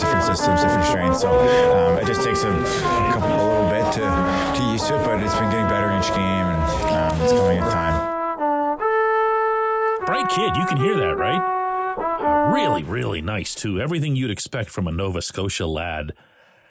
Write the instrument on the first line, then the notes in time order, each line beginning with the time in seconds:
trombone
0.00 E4
0.38 D4
1.00 C4
1.19 B3
2.03 G4
2.82 F4
3.19 D#4
3.98 C#4
4.80 D#4
5.21 E4
6.79 D#4
7.17 B3
7.59 E4
8.38 D4
8.80 A4
10.00 F#4
10.79 G4
11.17 F#4
12.00 E4
12.22 D4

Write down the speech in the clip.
different systems, different strengths. So um, it just takes a, a, couple, a little bit to to use to it, but it's been getting better each game, and um, it's coming in time. Bright kid, you can hear that, right? Uh, really, really nice too. Everything you'd expect from a Nova Scotia lad.